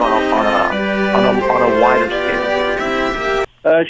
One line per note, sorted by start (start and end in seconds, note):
0.00 0.71 C4
0.00 0.37 D#4
0.00 0.38 G4
0.00 0.69 D#5
0.39 0.73 F4
0.39 0.68 A4
0.68 1.40 G3
0.68 1.74 G4
0.68 1.37 B4
0.68 1.40 D5
1.40 2.08 A3
1.40 2.09 C5
1.74 2.42 F4
2.08 2.77 B3
2.08 3.45 G4
2.08 2.77 D5
2.42 2.59 G4
2.61 2.78 F4
2.77 3.12 C4
2.77 3.10 E4
2.77 3.45 E5
3.10 3.45 A#3
3.10 3.45 G4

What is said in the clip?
on a on a on a on a wider scale. Uh,